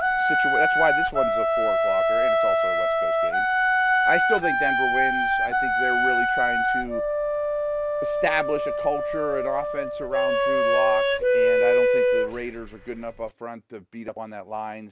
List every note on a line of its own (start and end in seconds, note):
0.00 1.09 F#5
1.14 3.31 E5
3.31 4.40 F#5
4.40 5.49 G5
5.49 6.84 F#5
6.84 10.11 D5
10.11 11.20 C#5
11.20 12.29 B4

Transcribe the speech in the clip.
situation. That's why this one's a four o'clocker, and it's also a West Coast game. I still think Denver wins. I think they're really trying to establish a culture, an offense around Drew Lock, and I don't think the Raiders are good enough up front to beat up on that line.